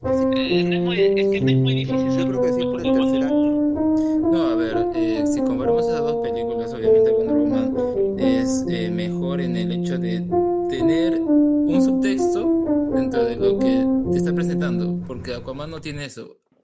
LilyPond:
\new Staff \with { instrumentName = "tuba" } { \time 4/4 \tempo 4 = 128 c'4 f4 g4 c4 | c'4 b4 c'4 d'4 | dis'4 e'4 f'8 e'8 d'8 c'8 | ais2~ ais8 a4 d'8 |
c'8 b8 g8 c'4 f4.~ | f2 f'4 e'4 | d'4 c'4 f'8 e'8 d'8 c'8 | ais8 g8 c'4 f2 | }